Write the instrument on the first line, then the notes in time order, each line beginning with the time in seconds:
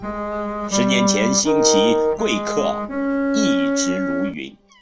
bassoon
0.02 G#3
0.70 G3
1.44 D#3
2.17 G#3
2.88 C#4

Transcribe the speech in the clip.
十年前兴起，贵客一直如云，